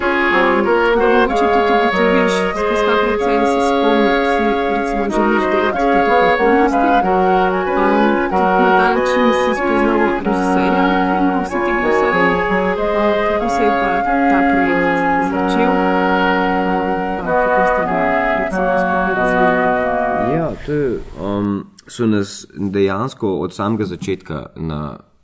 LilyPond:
<<
  \new Staff \with { instrumentName = "flute" } { \time 4/4 \tempo 4 = 94 cis''4. fis''8 f''4 dis''4~ | dis''4 f''2. | dis''4 f''4 fis''8 f''8 fis''8. gis''16~ | gis''4 fis''4 gis''2 |
fis''2 gis''2 | dis''4 f''2 gis''4 | fis''2. dis''4 | e''4 cis''4 dis''2 | }
  \new Staff \with { instrumentName = "oboe" } { \time 4/4 gis'4 ais'8 c''8 cis''2 | c''4 cis''2. | ais'8 c''8 cis''4. b'8 ais'4 | b'4 ais'4 dis''4 cis''8 gis'8 |
ais'2 cis''2 | c''4 cis''4 gis'2 | ais'2. fis'4 | gis'4 fis'2. | }
  \new Staff \with { instrumentName = "clarinet" } { \time 4/4 f'4. fis'8 gis'4 ais'4 | gis'1 | fis'4 gis'4 cis'4 fis'4~ | fis'8 f'8 fis'2 f'4 |
cis'2 f'8 fis'8 gis'4~ | gis'2 cis'2~ | cis'2. b4~ | b4 ais4 b4 ais4 | }
  \new Staff \with { instrumentName = "bassoon" } { \time 4/4 cis'8 c'8 ais4 gis4 fis4 | gis4 cis'2. | dis'4 cis'8 b8 ais8 gis8 fis4 | cis'4 fis4 b4 cis'4 |
fis2 cis8 dis8 f8 fis8 | gis4 cis4 cis'4 f4 | fis2. b4 | cis4 fis4 b,2 | }
>>